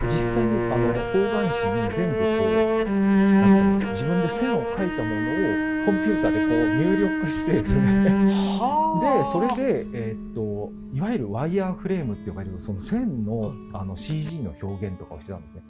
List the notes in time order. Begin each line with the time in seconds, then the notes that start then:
0.01 A#2
0.95 A#3
1.91 A3
2.85 G3
3.84 A#3
4.78 D#4
7.64 G3
8.58 G#3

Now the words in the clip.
実際にあの方眼紙に全部こう、なんですかね、自分で線を描いたものをコンピューターでこう入力してですね、はで、それで、えーっと、いわゆるワイヤーフレームって呼ばれる、その線のあの CG の表現とかをしてたんですね。